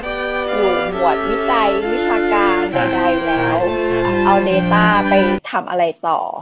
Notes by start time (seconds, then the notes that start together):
0.00 B3 G4 D5 G5
0.47 F5
0.92 C#4 A4 E5
1.81 D4 F4 F5
2.70 C4 E4 C5 G5
3.16 A#3
3.59 A3 F4 A5
4.05 G3
4.48 F3 D4 G5
4.94 G3 B4